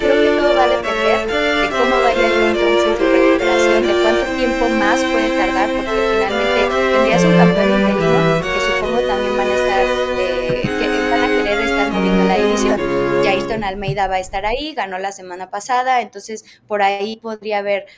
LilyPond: <<
  \new Staff \with { instrumentName = "violin" } { \time 4/4 \tempo 4 = 141 d''2 e''4 f''4 | e''4 f''4 d''4 c''4 | f''4 g''2.~ | g''4.~ g''16 e''4 f''4 e''16~ |
e''8. d''2 e''4 fis''16~ | fis''8. dis''2.~ dis''16~ | dis''4 fis''2 f''4 | dis''2 cis''2 | }
  \new Staff \with { instrumentName = "violin" } { \time 4/4 a'4 d''4 cis''4 d''4 | c''2 ais'8. a'16 g'4 | c''4 d''4 c''2~ | c''2~ c''8. d''4 c''16~ |
c''4.~ c''16 b'2 cis''16~ | cis''8. b'2.~ b'16~ | b'4 gis'2. | ais'4 gis'8 fis'8 f'2 | }
  \new Staff \with { instrumentName = "viola" } { \time 4/4 f'2 a'2 | g'4 f'2 e'4 | f'2 e'2~ | e'4.~ e'16 a'4 g'4~ g'16~ |
g'8. a'4 g'2 fis'16~ | fis'1~ | fis'4 dis'2 cis'4~ | cis'4 c'4 gis2 | }
  \new Staff \with { instrumentName = "cello" } { \time 4/4 d'4 ais4 a4 d'4 | c'8 ais8 a4 ais2 | a4 ais4 c'2~ | c'2~ c'8. b4 c'16~ |
c'8. f4 g4 e4 ais16~ | ais8. b2.~ b16~ | b4 c'2 cis'4 | fis4 gis4 cis2 | }
>>